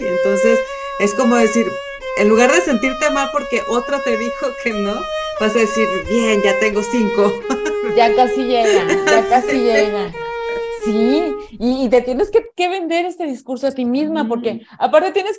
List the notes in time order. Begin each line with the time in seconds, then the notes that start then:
0.00 C5
0.65 C#5
2.00 C5
2.69 D#5
3.38 C#5
4.70 D#5
5.37 C#5
6.05 C5
6.73 A#4
7.42 G#4
8.73 G4
9.40 G#4
10.12 A#4
10.79 G#4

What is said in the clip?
Entonces, es como decir, en lugar de sentirte mal porque otra te dijo que no, vas a decir, bien, ya tengo cinco. Ya casi llega, ya casi llega. Sí, y, te tienes que, que, vender este discurso a ti misma, porque aparte tienes